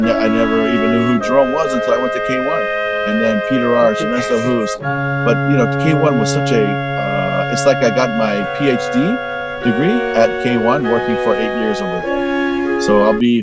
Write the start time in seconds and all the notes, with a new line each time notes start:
0.00 C#4 E4 C#5 E5
0.61 F#4
1.19 G#3 G#4 C5 D#5
4.79 C#3 C#5 F5
8.42 B3
9.61 A#3 F#4 F#5
10.81 B3 D#5 G#5
12.01 C#4 F4 C#5
12.63 G#4